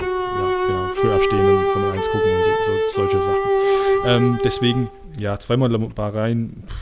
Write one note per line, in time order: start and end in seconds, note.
0.00 0.95 F#4
0.95 1.94 G4
1.96 2.93 A4
2.93 4.90 G4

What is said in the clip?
ja, genau, früh aufstehen und Formel 1 gucken und so, so solche Sachen. Ähm, deswegen, ja, zweimal Bahrain,